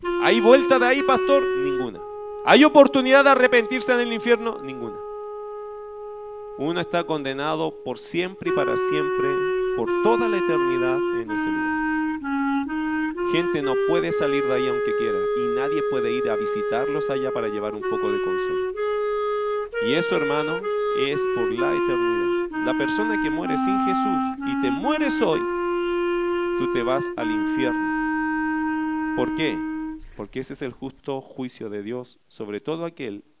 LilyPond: \new Staff \with { instrumentName = "clarinet" } { \time 4/4 \tempo 4 = 64 f'4 fis'4 gis'2~ | gis'1~ | gis'4 fis'4. f'4. | dis'4 cis'8 dis'8 f'8 g'8 gis'4~ |
gis'2. fis'4 | gis'4 ais'4 gis'8 fis'8 f'4 | dis'4 c'4 cis'8 dis'8 f'4~ | f'4 dis'2. | }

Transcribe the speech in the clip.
¿Hay vuelta de ahí, pastor? Ninguna. ¿Hay oportunidad de arrepentirse en el infierno? Ninguna. Uno está condenado por siempre y para siempre, por toda la eternidad en ese lugar. Gente no puede salir de ahí aunque quiera y nadie puede ir a visitarlos allá para llevar un poco de consuelo. Y eso, hermano, es por la eternidad. La persona que muere sin Jesús y te mueres hoy, tú te vas al infierno. ¿Por qué? Porque ese es el justo juicio de Dios sobre todo aquel